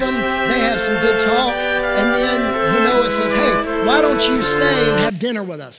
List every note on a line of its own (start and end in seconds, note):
0.00 0.73 C4
0.00 0.72 G4
0.00 1.45 C5
0.00 0.72 E5
0.72 1.45 A3
0.72 1.45 A4
0.72 1.46 F5
1.45 2.18 B3
1.45 2.54 G4
1.45 2.54 D5
1.45 1.82 G5
1.82 2.19 F5
2.20 2.92 C4
2.20 3.30 E5
2.54 2.90 A4
2.54 2.89 C5
2.89 3.63 G#3
2.89 4.39 E4
2.89 3.62 B4
3.30 3.65 D5
3.63 4.36 A3
3.63 5.10 A4
3.63 4.02 C5
4.02 4.38 B4
4.39 5.10 D3
4.39 4.73 F4
4.39 5.10 C5
4.73 5.10 D4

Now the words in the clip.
them. They have some good talk. And then Manoah says, Hey, why don't you stay and have dinner with us?